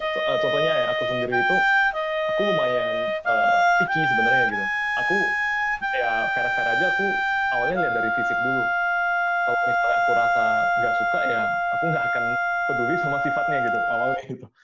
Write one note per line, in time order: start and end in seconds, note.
0.00 1.28 D#5
1.30 1.92 G5
1.92 3.21 D#5
3.24 3.87 F5
3.87 4.50 G5
4.50 5.79 G#5
5.80 7.74 G5
7.74 14.19 F5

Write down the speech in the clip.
So- eh, contohnya ya aku sendiri itu aku lumayan eh, picky sebenarnya gitu. Aku ya fair-fair aja aku awalnya lihat dari fisik dulu. Kalau misalnya aku rasa nggak suka ya aku nggak akan peduli sama sifatnya gitu awalnya gitu.